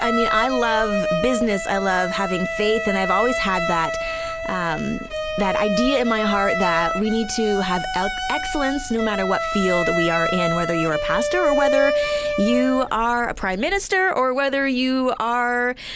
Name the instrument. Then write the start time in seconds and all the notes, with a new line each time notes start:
violin
0.00 E5
0.48 D#5
1.48 E5
5.10 D#5
6.04 E5
7.04 F#5
8.97 E5
10.91 D5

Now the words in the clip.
I mean, I love business. I love having faith, and I've always had that. Um, that idea in my heart that we need to have excellence no matter what field we are in, whether you're a pastor or whether you are a prime minister or whether you are,